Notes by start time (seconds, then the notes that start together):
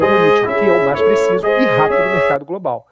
0.00 G#3 G#4 C5 D#5
0.44 C#4 E4 G#4 E5
0.94 A3 C#5
1.41 G#3 G#4 C5 D#5
1.87 C#4 C#5 E5